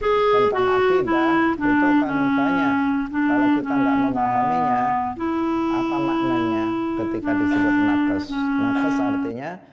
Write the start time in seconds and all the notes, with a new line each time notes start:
0.00 G#4
0.53 F#4
1.04 E4
1.57 D4
2.05 C#4
3.10 D4
3.62 C#4
4.12 B3
5.16 E4
7.21 D4
8.28 C#4